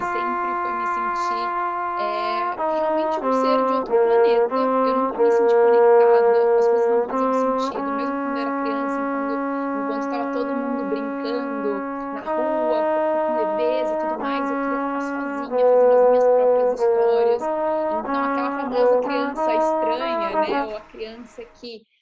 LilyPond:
\new Staff \with { instrumentName = "trombone" } { \time 4/4 \tempo 4 = 93 f'1 | dis'4 c'4 ais4 c'4 | ais2. c'4 | cis'1~ |
cis'2. dis'4~ | dis'2 cis'2 | b2 ais4 dis'4 | cis'4 b8 cis'8 dis'4 e'8 dis'16 cis'16 | }